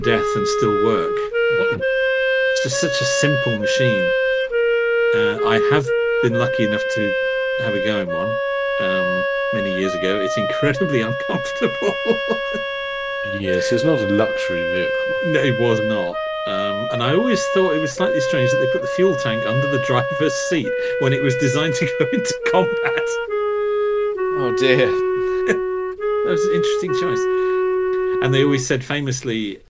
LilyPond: \new Staff \with { instrumentName = "clarinet" } { \time 4/4 \tempo 4 = 67 gis'4. ais'8 c''4 cis''4 | c''4 ais'4 gis'8 ais'8 c''4~ | c''4 cis''2 dis''4 | cis''2. c''4~ |
c''2 dis''4 cis''4 | c''4 cis''2 b'4~ | b'4 ais'4 gis'4 fis'4~ | fis'4 gis'4 fis'2 | }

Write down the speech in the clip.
death and still work. Mm. It's just such a simple machine. Uh, I have been lucky enough to have a go in one um, many years ago. It's incredibly uncomfortable. Yes, it's not a luxury vehicle. no, it was not. Um, and I always thought it was slightly strange that they put the fuel tank under the driver's seat when it was designed to go into combat. Oh dear. That was an interesting choice. And they always said famously,